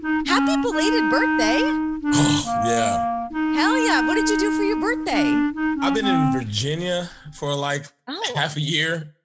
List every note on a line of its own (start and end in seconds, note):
0.00 0.22 D#4
0.23 0.67 C#4
0.67 2.00 D#4
2.00 2.42 D4
2.42 3.30 A#3
3.30 5.08 D#4
5.09 5.53 D4
5.53 5.75 D#4
5.75 5.97 C#4
5.98 6.43 C4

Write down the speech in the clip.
Happy belated birthday. Oh, yeah. Hell yeah. What did you do for your birthday? I've been in Virginia for like Oh, half a year.